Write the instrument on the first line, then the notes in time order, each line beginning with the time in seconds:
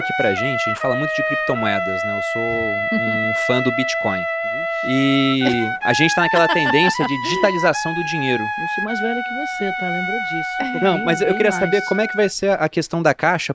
trumpet
0.00 F#5
0.37 E5
0.80 D#5
1.54 E5
5.40 F#5
5.80 G#5
6.19 A5
6.94 B5
7.72 G#5
8.87 F#5